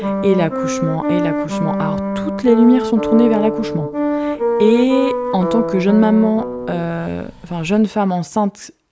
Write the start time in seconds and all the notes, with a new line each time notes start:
0.00 G3
0.49 C4
1.00 D4
1.48 G3
2.43 A3
2.94 D3
3.91 D4
4.38 A#3
4.87 B3
5.38 E3
5.85 F#3
6.33 B2